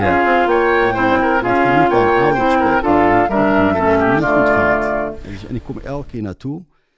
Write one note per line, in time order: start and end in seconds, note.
0.00 0.24 C#4
0.00 0.92 F4
0.00 0.47 G#4
0.00 0.47 F5
0.24 0.46 C4
0.46 0.93 A#3
0.46 0.94 C#5
0.46 1.41 G5
0.92 1.43 C4
0.92 1.39 E4
0.92 1.17 C5
1.22 1.43 A#4
1.40 1.89 C#4
1.40 2.34 F4
1.40 1.90 G#4
1.40 1.89 F5
1.89 2.36 A#3
1.89 2.34 C#5
1.89 2.83 G5
2.34 2.82 C4
2.34 2.81 E4
2.34 2.57 C5
2.59 2.82 A#4
2.81 3.28 D4
2.81 3.27 F4
2.81 3.29 A4
2.81 3.29 F5
3.28 3.75 G3
3.28 3.75 D4
3.28 3.74 A#4
3.28 4.20 E5
3.74 4.22 A3
3.74 4.22 C#4
3.74 3.97 A4
3.99 4.21 G4
4.20 5.16 D3
4.20 5.17 A3
4.20 5.14 F4
4.20 5.13 D5